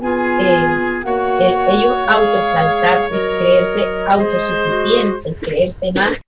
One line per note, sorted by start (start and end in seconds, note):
0.00 1.04 B3
0.00 1.03 F4
0.00 1.05 G#4
0.00 1.02 G#5
1.02 2.05 A#3
1.02 2.06 F#4
1.02 4.16 C#5
1.02 2.05 F#5
2.05 3.09 G#3
2.05 3.09 G#4
2.05 3.09 F5
3.09 4.13 F#3
3.09 4.12 A#4
3.09 5.17 D#5
4.15 5.18 G#3
4.15 4.66 G#4
4.15 5.22 C5
4.66 5.18 F#4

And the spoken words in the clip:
eh, ellos autoexaltarse, creerse autosuficientes, creerse más